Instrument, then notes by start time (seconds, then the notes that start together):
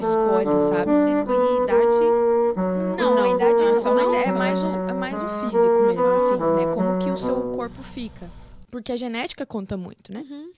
bassoon
0.00 A3
0.43 D3
0.85 D4
1.26 B3
1.69 A#3
2.55 F#3
2.97 B3
3.39 A#3
3.82 B3
4.24 F#3
5.10 G#3
5.52 A#3
5.95 B3
6.38 E3
6.76 F#3
7.19 B2